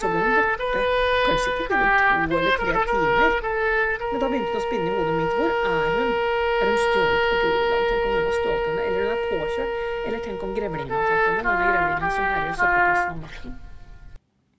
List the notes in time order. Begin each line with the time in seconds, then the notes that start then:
0.00 A4
0.59 B4
1.69 G4
2.30 C5
2.58 A#4
2.73 A4
2.86 A#4
3.42 A4
3.99 A#4
10.89 A4
11.43 F4
12.00 G4
12.57 F4